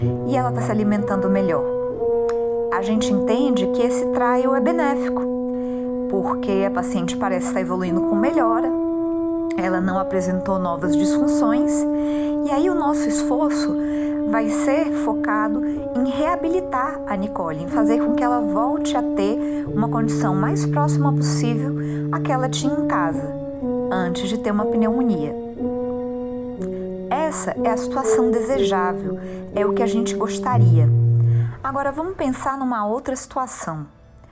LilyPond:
\new Staff \with { instrumentName = "tuba" } { \time 4/4 \tempo 4 = 61 b,4 b4 ais4 b4~ | b1 | e'2 cis'4 d'4~ | d'1 |
cis'2 d'2 | d2. d'8 cis'8 | b4 ais4 b4 fis4 | b8 a8 g8 fis8 g4 ais,4 | }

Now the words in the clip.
e ela está se alimentando melhor. A gente entende que esse traio é benéfico, porque a paciente parece estar evoluindo com melhora, ela não apresentou novas disfunções, e aí o nosso esforço vai ser focado em reabilitar a Nicole, em fazer com que ela volte a ter uma condição mais próxima possível à que ela tinha em casa, antes de ter uma pneumonia. Essa é a situação desejável, é o que a gente gostaria. Agora vamos pensar numa outra situação.